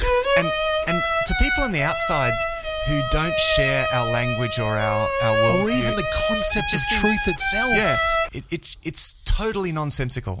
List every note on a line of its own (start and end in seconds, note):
0.02 0.24 B4
0.24 0.41 C#5
0.41 0.85 D#5
0.87 1.27 E5
1.27 1.71 F#5
1.77 2.63 E5
2.63 4.79 D#5
4.79 5.66 C#5
5.67 6.50 D#5
6.50 7.37 G#5
7.39 7.83 G5
7.83 8.26 E5